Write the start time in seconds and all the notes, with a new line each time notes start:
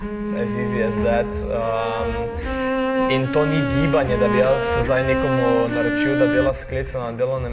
0.01 G#3
1.61 A#3
2.45 C4
3.24 C#4
4.07 G#3
4.44 A#3
4.86 C4
5.69 D4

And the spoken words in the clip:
as easy as that. Um, In to ni gibanje, da bi jaz zdaj nekomu naročil, da dela sklice na delovnem